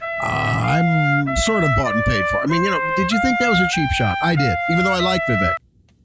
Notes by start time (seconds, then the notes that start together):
0.00 E5
0.62 F5
1.26 E5
1.83 D5
2.49 C5
3.10 F5
3.71 G5
4.36 F5
4.98 E5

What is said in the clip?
uh, I'm sort of bought and paid for? I mean, you know, did you think that was a cheap shot? I did, even though I like Vivek.